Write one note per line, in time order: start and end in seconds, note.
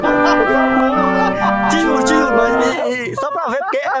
0.00 0.45 B3
0.00 0.45 D4
0.00 0.91 G4
0.00 0.45 D5
0.45 0.91 C4
0.45 1.38 C4
0.45 0.90 E5
0.91 1.38 F#3
0.91 1.35 A4
0.91 1.84 D5
1.35 1.81 G3
1.35 1.82 A#3
1.35 2.03 G4
1.81 2.26 A3
1.81 2.27 C4
1.81 2.26 C5
2.04 2.72 F4
2.26 2.46 A#3
2.26 2.72 A#3
2.26 2.49 D5
2.46 2.68 C4
2.46 2.72 D#5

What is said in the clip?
mano. Eu procuro, mas, te juro, te juro, mas e- e só pra ver, porque é